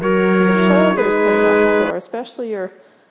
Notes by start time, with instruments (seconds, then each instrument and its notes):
0.00 cello F#3, horn F#4, clarinet A#4, trumpet C#5
0.50 horn E4
0.94 cello G#3, horn D#4, clarinet G#4, trumpet B4